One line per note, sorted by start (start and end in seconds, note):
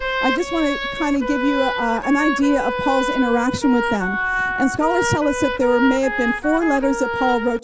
0.00 0.38 C5
0.38 1.18 C#5
1.20 2.00 B4
2.02 2.41 C#5
2.41 3.61 B4
3.61 3.98 A#4
3.98 4.78 F#4
4.80 5.20 A#4
5.21 5.60 B4
5.60 6.00 A#4
6.01 6.41 G#4
6.42 6.60 F#4
6.60 6.80 G#4
6.81 7.59 A#4